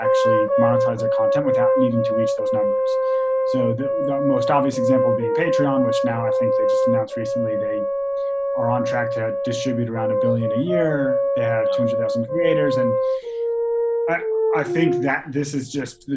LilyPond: \new Staff \with { instrumentName = "horn" } { \time 4/4 \tempo 4 = 127 c''4 cis''8 c''8 cis''4 c''4 | cis''4 c''2. | cis''2 c''4 ais'8 c''8 | cis''4 c''2 cis''4~ |
cis''1~ | cis''4 c''4 cis''8 dis''8 cis''4~ | cis''2 c''2 | ais'2 a'4 f'4 | }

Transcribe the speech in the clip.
actually monetize their content without needing to reach those numbers. So the, the most obvious example being Patreon, which now I think they just announced recently they are on track to distribute around a billion a year. They have 200,000 creators, and I I think that this is just the